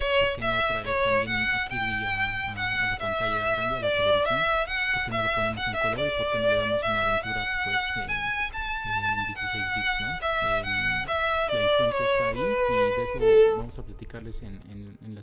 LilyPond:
\new Staff \with { instrumentName = "violin" } { \time 4/4 \tempo 4 = 141 cis''4 e''4 cis''4 fis''4 | g''2 fis''4 e''4~ | e''4 d''4 e''4 fis''4 | e''4 fis''8 e''8 d''2 |
e''4 fis''2 gis''4 | a''2 fis''2 | e''4 fis''4 e''4 d''4 | cis''4 b'2 a'4 | }